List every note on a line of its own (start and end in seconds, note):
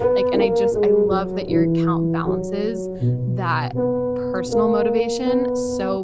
0.00 0.37 B3
0.38 0.74 A#3
0.74 1.09 G#3
1.09 1.46 F#3
1.50 2.25 E3
2.25 3.00 F#3
3.00 3.75 B2
3.75 4.50 B3
4.51 5.24 A#3
5.24 5.98 B3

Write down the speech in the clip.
Like and I just I love that your account balances that personal motivation so